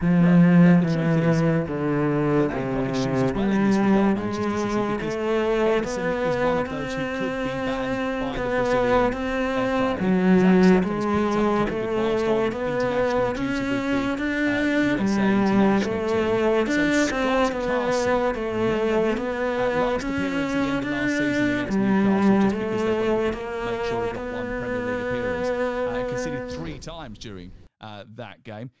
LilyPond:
\new Staff \with { instrumentName = "cello" } { \time 4/4 \tempo 4 = 72 f4 e4 d4 c4 | g4 gis4 a4 b4 | c'2 b4 c'4 | fis4 gis4 a4 b4 |
cis'4 d'4 g4 a4 | d'8 c'8 b4 a4 b4 | cis'4 d'4 g4 a4 | ais4 b2. | }